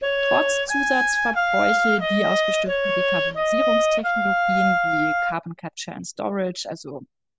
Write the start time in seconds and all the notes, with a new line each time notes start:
0.01 C#5
0.68 G#5
1.34 F5
1.99 D#5
2.67 C#5
3.34 D#5
4.02 F5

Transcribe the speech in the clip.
trotz Zusatzverbräuche, die aus bestimmten Dekarbonisierungstechnologien wie Carbon Capture and Storage, also